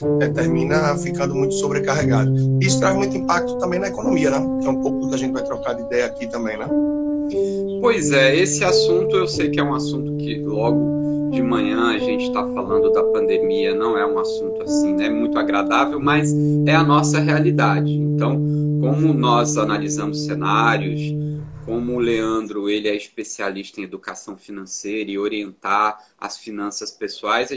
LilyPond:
\new Staff \with { instrumentName = "tuba" } { \time 4/4 \tempo 4 = 90 d8 e8 f4 g4 c4 | c'4 b4 c'2 | cis'2 d'4 g4 | d4 a4 d2 |
d'4 c'4 b4 a4~ | a2 d'2 | d1~ | d1 | }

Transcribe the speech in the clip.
é, termina ficando muito sobrecarregado. Isso traz muito impacto também na economia, né? Que é um pouco do que a gente vai trocar de ideia aqui também, né? Pois é, esse assunto eu sei que é um assunto que logo de manhã a gente está falando da pandemia, não é um assunto assim, né? Muito agradável, mas é a nossa realidade. Então, como nós analisamos cenários, como o Leandro ele é especialista em educação financeira e orientar as finanças pessoais, a